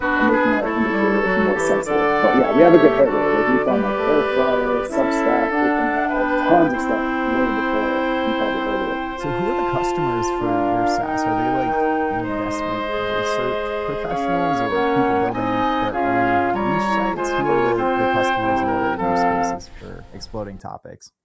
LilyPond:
<<
  \new Staff \with { instrumentName = "flute" } { \time 4/4 \tempo 4 = 98 b'4 cis''2 fis''4 | e''4 d''2. | e''4 fis''4 g''2~ | g''2. a''4~ |
a''4 f''4 g''2 | dis''2. f''4 | fis''4 gis''4 f''4 ais''4 | gis''4 g''2 f''4 | }
  \new Staff \with { instrumentName = "oboe" } { \time 4/4 fis'8 gis'8 a'2 d''4 | cis''4 a'4 b'2 | a'2 b'4 c''4~ | c''1~ |
c''4 ais'2. | c''2. cis''4~ | cis''4 dis''4 gis'4 cis''4 | c''8 cis''8 c''4. ais'8 a'4 | }
  \new Staff \with { instrumentName = "clarinet" } { \time 4/4 d'4 e'4 fis'8 g'8 a'4~ | a'8 g'8 fis'4 g'2 | e'4 d'2 e'4~ | e'2. f'4~ |
f'2 dis'2~ | dis'4 gis'2. | cis'4 dis'4 f'4. e'8 | f'2 e'4 c'4 | }
  \new Staff \with { instrumentName = "bassoon" } { \time 4/4 b4 a8 g8 fis8 e8 d4 | a4 d4 g8 a8 b4 | cis'4 d'4 b4 c'4~ | c'2. f'4~ |
f'4 d'4 dis'4 dis4 | gis2. cis'4 | ais4 c'4 cis'4 g4 | gis8 ais8 c'4 c4 f4 | }
>>